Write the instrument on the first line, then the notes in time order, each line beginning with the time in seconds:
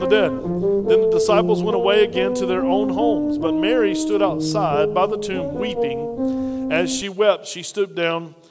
tuba
0.00 C4
0.43 F3
0.61 G3
0.85 A3
1.28 F3
1.69 A#3
2.14 B3
2.56 C4
2.97 D4
3.41 D#4
4.26 D#3
4.70 G#3
5.33 C#4
5.55 B3
5.74 A#3
6.16 C4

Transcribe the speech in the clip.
the dead. Then the disciples went away again to their own homes. But Mary stood outside by the tomb weeping. As she wept, she stooped down